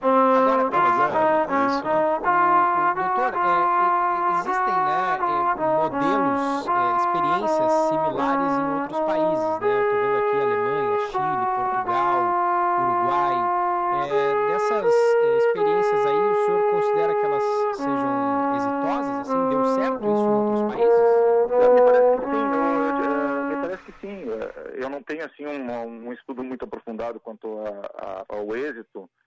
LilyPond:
\new Staff \with { instrumentName = "trombone" } { \time 4/4 \tempo 4 = 81 c'4 f'8 dis'8 cis'8 dis'8 f'4 | fis'8 f'4. fis'4 f'8 dis'8 | cis'4 f'4 dis'4 cis'4 | dis'4 gis'2 fis'4 |
f'2. gis'4 | ais'4 gis'2. | cis'2 c'4 gis4 | ais4 b4 cis'2 | }